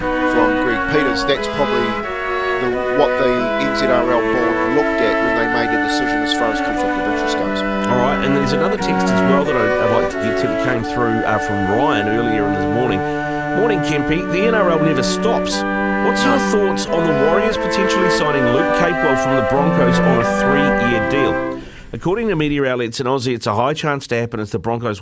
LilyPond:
<<
  \new Staff \with { instrumentName = "flute" } { \time 4/4 \tempo 4 = 89 b'4 cis''4 e''2 | dis''4 e''4 cis''4 e''4 | fis''2. e''4~ | e''4 fis''8 e''8 d''4 e''4 |
fis''1~ | fis''4 d''2 b'4~ | b'4 e''4 c''4 d''4 | e''4 d''2 c''4 | }
  \new Staff \with { instrumentName = "oboe" } { \time 4/4 fis'2 b'4 cis''4 | b'2 a'2~ | a'2 b'2~ | b'4 ais'4 b'4 a'4~ |
a'1~ | a'2. g'4~ | g'4 b'4 a'4. g'8~ | g'4 a'4 g'2 | }
  \new Staff \with { instrumentName = "cello" } { \time 4/4 dis'4 cis'4 gis'4 fis'4~ | fis'4 e'2. | d'1 | cis'8 b8 cis'4 fis'8 g'8 fis'8 e'8 |
d'1~ | d'1~ | d'4 b4 e'4 d'4 | c'4. b16 a16 b4 e'4 | }
  \new Staff \with { instrumentName = "cello" } { \time 4/4 b4 ais4 gis4 ais4 | b4 gis4 a8 b8 cis'4 | d'4. cis'8 b8 a8 g4~ | g4 fis4 b4 cis'4 |
d'2 d2~ | d4 fis2 g4~ | g4 gis4 a4 b4 | c'4 f4 g4 c4 | }
>>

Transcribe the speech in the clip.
from Greg Peters, that's probably the what the NZRL board looked at when they made a decision as far as conflict of interest goes. All right, and there's another text as well that I'd, I'd like to get to that came through uh, from Ryan earlier in this morning. Morning, Kempy. The NRL never stops. What's no. your thoughts on the Warriors potentially signing Luke Capewell from the Broncos on a three-year deal? According to media outlets in Aussie, it's a high chance to happen as the Broncos